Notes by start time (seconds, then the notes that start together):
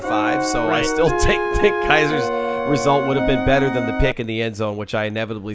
0.00 D#4 F#4 C5 F#5
0.55 A#4
1.05 F4 G#4 G#5
2.07 A#3 C#5 F#5
3.11 C4 D#4 D#5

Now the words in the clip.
five. So I still take, think Kizer's result would have been better than the pick in the end zone, which I inevitably